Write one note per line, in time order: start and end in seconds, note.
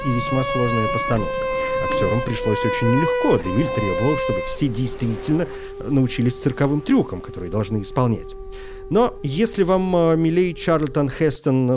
0.00 1.13 C#5
1.16 2.26 C5
2.26 3.40 B4
3.43 4.55 C5
4.55 11.35 G4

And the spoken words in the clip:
и весьма сложная постановка. Актерам пришлось очень нелегко. Демиль требовал, чтобы все действительно научились цирковым трюкам, которые должны исполнять. Но если вам э, милей Чарльтон Хестон